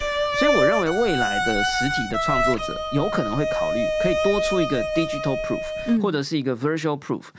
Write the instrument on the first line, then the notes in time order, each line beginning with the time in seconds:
violin
0.00 D5
0.86 F#5
2.13 E5
2.58 D#5